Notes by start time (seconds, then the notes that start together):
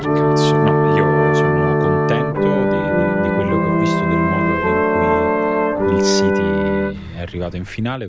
0.00 D3 A3 F#4 D5
2.32 G3 D4 B4
2.89 F3
3.47 E3 E4 C5
4.60 F#3 A3 D4
5.78 G3 B4